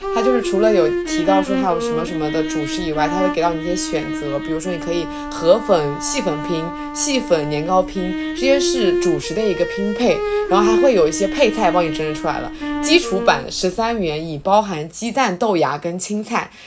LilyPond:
\new Staff \with { instrumentName = "viola" } { \time 4/4 \tempo 4 = 143 g'4 f'4. dis'8 d'8 c'8 | ais4 dis'2 d'4 | dis'2. d'4~ | d'1~ |
d'2. dis'4 | f'2 ais'2 | gis'4 f'4 dis'2~ | dis'2 d'4 ais4 | }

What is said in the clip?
他就是除了有提到说他有什么什么的主食以外，他会给到你一些选择，比如说你可以河粉、细粉拼、细粉年糕拼，这些是主食的一个拼配，然后还会有一些配菜帮你整理出来了。基础版十三元，已包含鸡蛋、豆芽跟青菜，